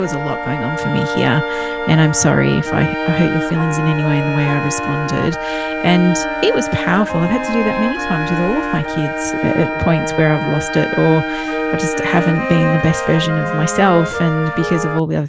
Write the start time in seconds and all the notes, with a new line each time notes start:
0.00 A#3 D4 A#4 F5
2.64 D#4 G5
3.50 D4 F4 G#5
3.97 D#4
4.46 F4
5.30 D#4 G5
6.19 D4
7.07 C4 C5 G#5
7.94 D4 F4 A#4
8.83 D#4 G5
9.74 D#3
10.61 D#4
11.46 A#4 D#5
11.92 D4
12.36 C4 C5
12.80 A#3
13.22 G#3 F5
14.12 A#3 A#4 D5
14.58 G#4